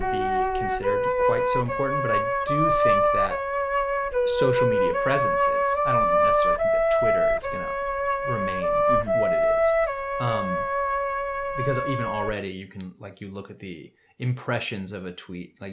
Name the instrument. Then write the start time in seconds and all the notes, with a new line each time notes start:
flute
0.00 F#4
0.82 B4
1.67 C#5
2.45 D5
3.29 C#5
4.12 B4
4.93 C#5
5.75 D5
6.58 E5
7.42 C#5
8.61 D5
9.06 E5
9.86 C#5